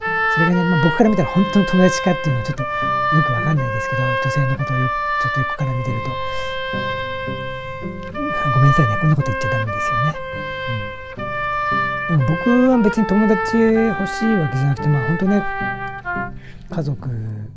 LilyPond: \new Staff \with { instrumentName = "oboe" } { \time 4/4 \tempo 4 = 118 a'4 ais'4 c''2~ | c''4 d''2 c''4~ | c''4 d''2 c''4~ | c''1 |
d''2 c''4 d''4 | c''2 d''2 | c''4 ais'8 a'4. g'4~ | g'4 a'4 g'4. f'8 | }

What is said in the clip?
それがね、まあ、僕から見たら本当の友達かっていうのはちょっとよく分かんないですけど女性のことをよちょっと横から見てるとごめんなさいねこんなこと言っちゃダメですよね、うん、でも僕は別に友達欲しいわけじゃなくてまあ本当ね家族